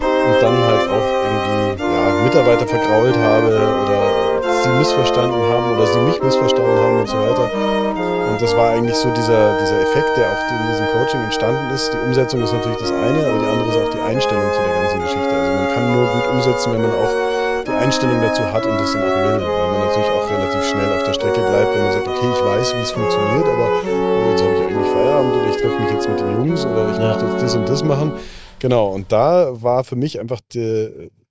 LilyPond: <<
  \new Staff \with { instrumentName = "violin" } { \time 4/4 \tempo 4 = 68 c''8 d''8 dis''4 f''4 g''4 | dis''4 f''8 dis''8 d''4 c''4 | dis''4 f''4 g''2~ | g''2 dis''2 |
gis''4 f''2 fis''4 | gis''4 e''4 dis''4 e''4 | fis''4 dis''4 cis''8 b'8 a'4 | gis'2 fis'2 | }
  \new Staff \with { instrumentName = "horn" } { \time 4/4 g'4 c''4 ais'2 | c''2 ais'8 gis'8 g'4 | c''8 ais'8 gis'8 ais'2~ ais'8~ | ais'2. gis'8 ais'8 |
c''4 cis''2. | dis''4 cis''4 c''4 cis''4~ | cis''4 b'4 gis'4 fis'4~ | fis'4 f'4 cis'2 | }
  \new Staff \with { instrumentName = "saxophone" } { \time 4/4 dis'8 f'8 g'4 f'4 dis'8 f'8 | g'4 f'2 dis'8 d'8 | c'16 d'16 dis'4 d'8 dis'2~ | dis'2 fis'8 f'8 dis'4 |
gis'2. fis'4 | dis'4 e'8 fis'8 gis'2 | fis'2 gis'4 cis'4 | d'4 cis'8 b8 a2 | }
  \new Staff \with { instrumentName = "bassoon" } { \time 4/4 c'2 d'4 dis'8 d'8 | c'8 ais8 a4 ais8 b8 c'8 ais8 | gis8 g8 f8 ais8 dis2~ | dis2 dis'8 cis'8 c'8 ais8 |
gis4 cis'4 b4 ais4 | c'4 cis'4 gis4 cis'4 | ais4 b4 f4 fis4 | b,4 cis4 fis2 | }
>>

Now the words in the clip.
und dann halt auch irgendwie ja, Mitarbeiter vergrault habe oder sie missverstanden haben oder sie mich missverstanden haben und so weiter. Und das war eigentlich so dieser, dieser Effekt, der auch in diesem Coaching entstanden ist. Die Umsetzung ist natürlich das eine, aber die andere ist auch die Einstellung zu der ganzen Geschichte. Also man kann nur gut umsetzen, wenn man auch die Einstellung dazu hat und das dann auch will, weil man natürlich auch relativ schnell auf der Strecke bleibt, wenn man sagt, okay, ich weiß, wie es funktioniert, aber oh, jetzt habe ich eigentlich Feierabend oder ich treffe mich jetzt mit den Jungs oder ich ja. möchte jetzt das und das machen. Genau, und da war für mich einfach die,